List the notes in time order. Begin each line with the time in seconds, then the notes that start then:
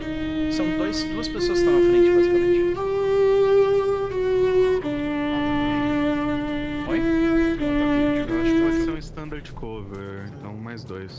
0.00 D#4
1.37 F4
2.75 G4
4.10 F#4
4.83 D4
6.89 E4
7.58 D4
8.27 E4